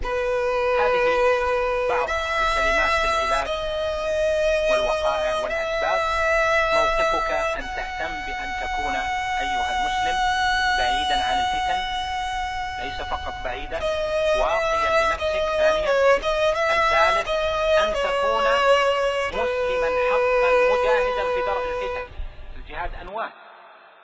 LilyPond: \new Staff \with { instrumentName = "violin" } { \time 4/4 \tempo 4 = 87 b'2. e''4~ | e''4 dis''2. | e''2. fis''4~ | fis''1~ |
fis''1 | dis''4 e''4 dis''4 cis''8 dis''8 | e''4 dis''4 cis''2 | b'1 | }